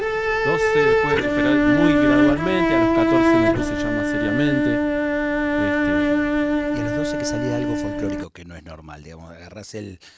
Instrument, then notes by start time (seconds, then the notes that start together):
cello
0.00 A4
1.19 D4
2.37 E4
3.56 D4